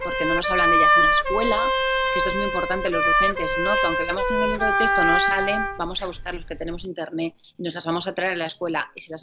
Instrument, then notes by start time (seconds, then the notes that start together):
oboe
0.00 C5
0.43 D5
1.24 C5
2.91 D5
3.35 C5
4.17 B4
4.58 G4